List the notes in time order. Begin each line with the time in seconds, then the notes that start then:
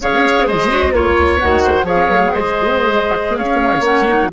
0.01 C#4 G#4 C#5 F5
0.46 G#3 C5 D#5
0.69 F#4
0.91 A#3 F4 C#5
1.39 D#3 F#4 F#5
1.63 C5
1.83 F3 G#4 C#5 F5
2.08 F#3
2.33 G#3 C5 D#5
3.37 C#4 C#5 F5
3.80 A#3 C#4 F#5
4.07 D#4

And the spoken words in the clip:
Sabe o estrangeiro que fez não sei o quê, mais gols, atacante com mais título,